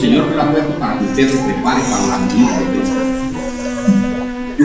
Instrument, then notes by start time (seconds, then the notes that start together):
viola
0.00 D4
0.81 C4
1.69 B3
2.49 C4
3.33 B3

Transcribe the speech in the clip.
Señor me lo ha puesto para que usted se prepare para la venida de Cristo. Que